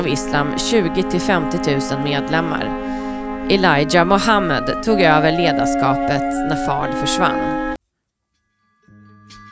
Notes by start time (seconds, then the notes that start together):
0.00 G#3 C4 G#4
3.87 D#5
4.84 C#4 F5
6.33 F#5
6.78 C4 D#4 G#5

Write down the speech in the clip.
of Islam 20 till 50 000 medlemmar. Elijah Mohammed tog över ledarskapet när Fard försvann.